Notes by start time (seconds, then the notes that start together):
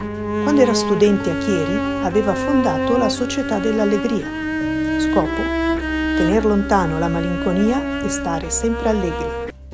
0.00 G#3
1.05 C#4
2.11 C4
3.15 C#4
4.21 D#4
5.25 E4
5.79 D#4
6.33 C#4
8.42 A#3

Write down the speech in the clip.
Quando era studente a Chieri aveva fondato la Società dell'Allegria. Scopo? Tener lontano la malinconia e stare sempre allegri.